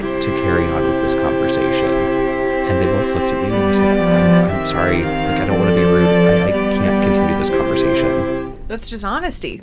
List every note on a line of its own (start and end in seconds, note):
0.00 2.50 C3
0.00 3.49 E4
0.00 5.48 G4
0.00 3.49 C5
2.51 3.51 C4
3.49 3.99 G3
3.49 4.49 B3
3.49 4.48 D5
3.99 4.49 F3
4.48 5.49 D#3
4.48 6.51 C4
4.48 4.98 E5
5.02 5.49 F5
5.48 6.49 F3
5.48 6.48 A4
5.48 7.47 D5
6.50 7.50 G3
6.50 7.51 B3
6.50 8.52 G4
7.47 8.50 C3
7.47 8.51 E4
7.47 8.47 C5